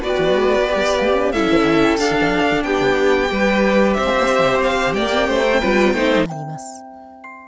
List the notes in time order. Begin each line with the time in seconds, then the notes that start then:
0.00 B3 F#4 B4 D5
0.69 G4
1.32 C#4 E4 A4 E5
1.98 D4 F5
2.63 B3 G4 G5
3.27 G3 G4 B4
3.93 C4 C5 E5
4.64 F5
4.93 A#3 D5 G5
5.27 A3 C5
5.60 G3 F4 B4
5.93 A3 D#4 C5